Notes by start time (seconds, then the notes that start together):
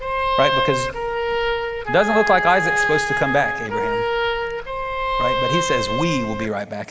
0.00 C5
0.94 A#4
1.85 G#4
3.69 A#4
4.66 C5